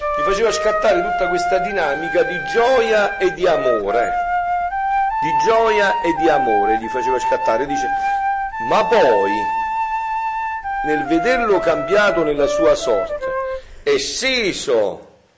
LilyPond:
\new Staff \with { instrumentName = "flute" } { \time 4/4 \tempo 4 = 141 d''4 dis''4 f''2 | g''1 | dis''4 f''2 g''4 | a''4 ais''4. g''4. |
a''2 g''2 | a''1~ | a''4 g''4 f''4 e''4~ | e''4 d''4 e''8. d''16 c''4 | }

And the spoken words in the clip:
Gli faceva scattare tutta questa dinamica di gioia e di amore di gioia e di amore gli faceva scattare, dice, ma poi nel vederlo cambiato nella sua sorte e sceso